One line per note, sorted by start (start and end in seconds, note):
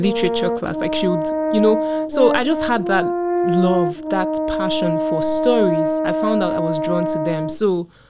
0.00 0.61 A#3
0.63 2.11 D#4
2.11 2.41 D4
2.42 2.72 D#4
2.74 3.95 F4
3.95 7.58 D#4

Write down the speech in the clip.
literature class. Like she would, you know. So I just had that love, that passion for stories, I found out I was drawn to them. So